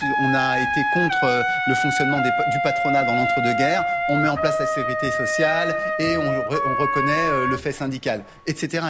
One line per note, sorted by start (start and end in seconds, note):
0.00 1.09 G#5
1.09 2.16 F#5
2.16 4.34 F5
4.36 6.52 D#5
6.52 7.61 C#5